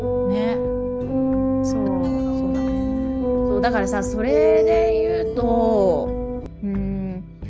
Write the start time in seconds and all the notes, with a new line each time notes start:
0.00 B3
1.07 C4
3.20 B3
4.27 A3
5.35 B3